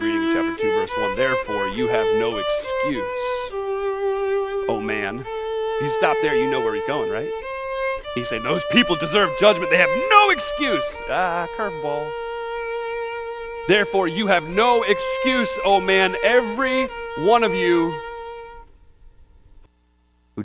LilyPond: \new Staff \with { instrumentName = "violin" } { \time 4/4 \tempo 4 = 103 e'4 a'8 b'8 c''8 b'8 a'4 | d''8 c''8 b'4 g'2~ | g'4 a'2.~ | a'8. c''4 d''2 c''16~ |
c''4.~ c''16 d''4 ais'4~ ais'16~ | ais'1~ | ais'4 c''2 ais'4~ | ais'8 c''8 ais'2. | }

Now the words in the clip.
reading in chapter 2, verse 1. Therefore, you have no excuse, O man if you stop there, you know where he's going, right? He's saying, Those people deserve judgment. They have no excuse. Ah, curveball. Therefore, you have no excuse, oh man, every one of you who